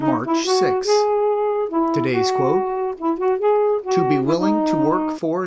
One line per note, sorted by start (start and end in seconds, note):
0.00 0.21 D#4
0.24 0.44 E4
0.44 0.84 F#4
0.84 1.68 G#4
1.69 2.10 E4
2.10 2.94 F#4
2.97 3.17 E4
3.17 3.38 F#4
3.38 3.81 G#4
3.82 4.25 F#4
4.25 4.35 E4
4.36 5.18 D#4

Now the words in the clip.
March 6. Today's quote To be willing to work for